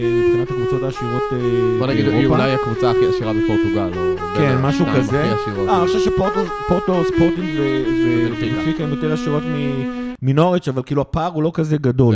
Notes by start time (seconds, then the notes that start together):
0.01 F4
0.46 F#4
0.94 G#4
1.40 F#4
1.87 D#4
2.32 G#4
2.75 F#4
3.23 E4
3.93 F#4
4.17 G#4
4.62 C#4
5.09 G#4
5.54 F#4
6.23 G#4
6.34 A4
6.46 G#4
6.94 F#4
7.12 E4
7.40 D#4
7.83 E4
8.32 D#4
8.80 B3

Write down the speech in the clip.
מבחינת הקבוצות העשירות בוא באירופה. נגיד, היא אולי הקבוצה הכי עשירה בפורטוגל, או בין כן, משהו השתיים כזה. הכי עשירות. אה, אני כאילו. חושב שפורטו, פורטו ספורטינג ו- ו- ובנפיקה. ובנפיקה הם יותר עשירות מנוריץ', אבל כאילו הפער הוא לא כזה גדול.